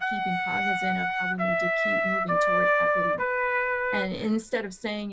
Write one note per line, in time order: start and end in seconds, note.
0.00 1.36 F#5
1.38 2.27 E5
2.27 3.18 D5
3.18 4.09 B4